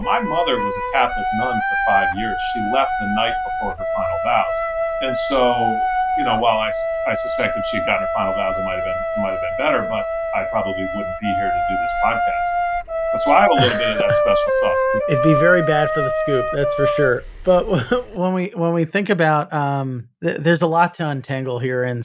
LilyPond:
\new Staff \with { instrumentName = "flute" } { \time 4/4 \tempo 4 = 112 b'2 fis''4 g''4 | fis''2. e''4~ | e''2 fis''2 | e''1~ |
e''1~ | e''4 f''2. | e''4 f''8 dis''8 d''4 c''4 | d''4 dis''2 d''4 | }